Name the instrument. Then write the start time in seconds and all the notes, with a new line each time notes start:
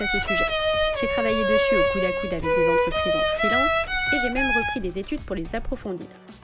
violin
0.00 F#5
0.27 E5
0.48 D#5
0.95 C#5
2.42 B4
2.91 D#5
3.38 E5
3.87 F#5
4.35 G#5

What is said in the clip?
à ces sujets. J'ai travaillé dessus au coude à coude avec des entreprises en freelance et j'ai même repris des études pour les approfondir.